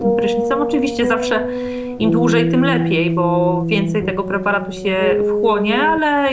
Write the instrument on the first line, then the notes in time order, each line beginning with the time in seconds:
tuba
0.00 A#3
1.00 B3
2.00 E3
4.01 F#3
4.97 G#3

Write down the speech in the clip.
tym prysznicem. Oczywiście zawsze im dłużej, tym lepiej, bo więcej tego preparatu się wchłonie, ale